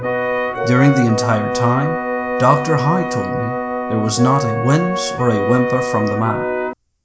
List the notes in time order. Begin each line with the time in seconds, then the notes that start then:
0.00 B3 F#4 B4 D#5
0.54 A#3 C#5 F#5
1.07 B3 B4 D#5
4.14 A#3 C#5
5.18 B3 B4 D#5
6.21 D#4 F#4 B4